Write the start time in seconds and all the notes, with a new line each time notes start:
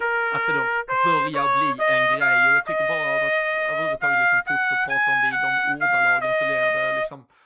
0.00 A#4
0.88 C5
1.33 C#5
1.78 D#5
2.20 F5
2.66 D#5
4.00 F5
4.46 F#5
4.88 G#5
5.31 F#5
5.80 F5
6.20 D#5